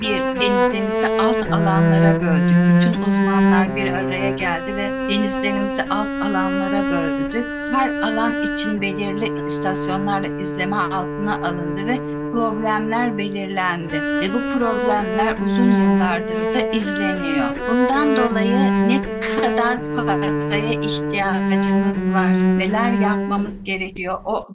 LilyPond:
\new Staff \with { instrumentName = "cello" } { \time 4/4 \tempo 4 = 82 c'8 b8 a4 e4 f4 | g4 c4 c'2 | cis'2 d'2 | d1~ |
d2. d'8 cis'8 | b8 a8 g4 a4 d'8 cis'8 | b8 a8 g4 a4 d4~ | d4 g4 fis4 g4 | }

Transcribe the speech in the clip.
bir denizimizi alt alanlara böldük. Bütün uzmanlar bir araya geldi ve denizlerimizi alt alanlara böldük. Her alan için belirli istasyonlarla izleme altına alındı ve problemler belirlendi ve bu problemler uzun yıllardır da izleniyor. Bundan dolayı ne kadar paraya ihtiyacımız var, neler yapmamız gerekiyor, o